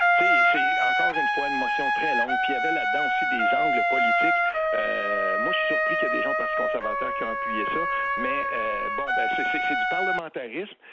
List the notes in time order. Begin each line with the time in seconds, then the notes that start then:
0.00 F5
0.55 F#5
1.13 G#5
2.27 F#5
3.39 F5
4.53 D#5
6.81 C#5
9.07 F#5